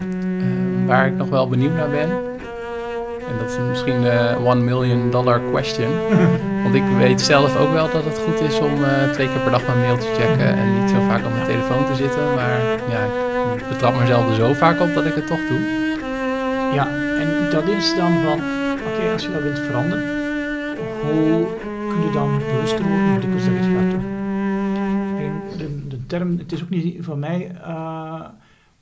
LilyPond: \new Staff \with { instrumentName = "cello" } { \time 4/4 \tempo 4 = 75 fis2 b4 ais4 | b2 b,4 a4 | g4 c'8. b16 a4 d'8 c'8 | b8 a8 g4 c'4 b8 a8 |
b4 c'4 d'4 dis'4 | c'4 d'4 e'4 cis'8 a8 | d'2 a4 gis4 | a8 g8 fis4 g2 | }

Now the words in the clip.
ehm, waar ik nog wel benieuwd naar ben, en dat is misschien de one million dollar question, want ik weet zelf ook wel dat het goed is om eh, twee keer per dag mijn mail te checken Mhm. en niet zo vaak op mijn Ja. telefoon te zitten, maar ja, ik betrap mezelf er zo vaak op dat ik het toch doe. Ja, en dat is dan van, oké, als je dat wilt veranderen, hoe kun je dan bewuster worden hoe dikwijls dat je het gaat doen? De term, het is ook niet van mij, eh,